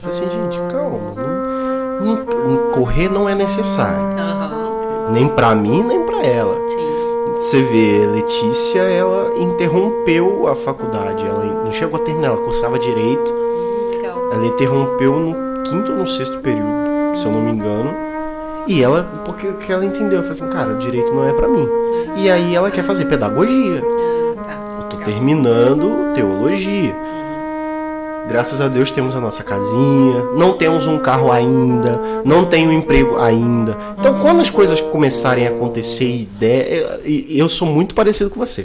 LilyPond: \new Staff \with { instrumentName = "bassoon" } { \time 4/4 \tempo 4 = 53 f4 c'4 ais8 gis8 g4 | a4 ais2.~ | ais4. a4 ais4.~ | ais8 b4 c'4 d'4 dis'8~ |
dis'8 gis4 cis'8 c'8 ais4 dis'8 | cis'8 c'8 ais8 gis4 cis'16 d'8. dis'8~ | dis'2 b4 c'8 ais8 | a8 f8 ais8 gis8 g8 dis8 ais,4 | }